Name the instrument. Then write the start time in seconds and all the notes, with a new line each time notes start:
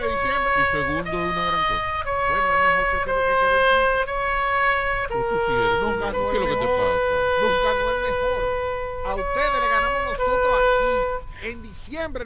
oboe
0.00 C#5
1.04 D#5
2.05 C#5
3.06 C5
4.06 C#5
5.09 A#4
6.12 B4
9.16 C#5
10.18 B4